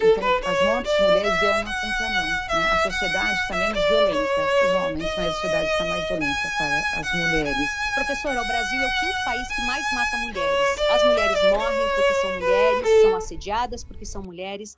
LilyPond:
\new Staff \with { instrumentName = "violin" } { \time 4/4 \tempo 4 = 145 a'8 b'8 cis''4 d''4 e''4 | fis''2 e''4 fis''4~ | fis''8 e''8 d''4 cis''2 | dis''2. gis''4~ |
gis''4 fis''4 gis''2 | fis''2. gis''4~ | gis''4 cis''4 d''4 e''8 d''8 | cis''2 b'4 a'4 | }